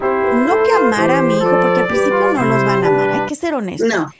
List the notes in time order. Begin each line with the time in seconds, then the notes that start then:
0.00 C4 E4 G4 C5
0.23 B3
0.47 A3 A4
0.70 F4 B4
0.96 E3 G4 C5
1.40 F3 A4 D5
1.88 G3 G4 B4
2.11 F4
2.35 C3 E4 G4 C5
2.82 G3 D4 B4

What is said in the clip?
no que amara a mi hijo, porque al principio no los van a amar, hay que ser honestos.